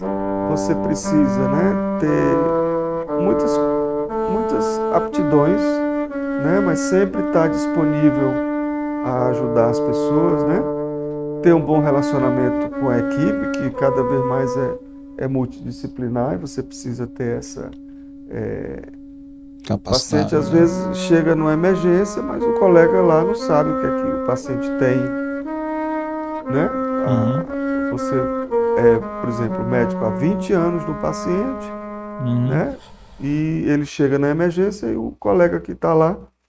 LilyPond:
\new Staff \with { instrumentName = "bassoon" } { \time 4/4 \tempo 4 = 59 g,4 g4 e4 d4 | a4 d'4 cis'4 d'4~ | d'4 d2~ d8 d'8~ | d'8 cis'4 b4 cis'4.~ |
cis'1 | fis4 gis4 ais4 c'4 | cis'4 dis'4 c'4 cis'8 c'8 | ais8 gis8 fis4 gis2 | }